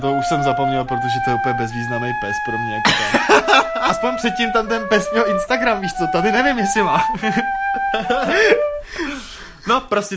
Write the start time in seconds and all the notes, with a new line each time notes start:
0.00 F5
0.86 G5
1.69 G#5
3.38 E5
4.20 F#5
4.65 C#5
5.03 D5
5.48 E5
5.69 F#5
5.81 G5
5.92 F#5
6.56 G5
6.74 A5
7.21 G5
8.02 F#5
8.22 E5
8.43 D5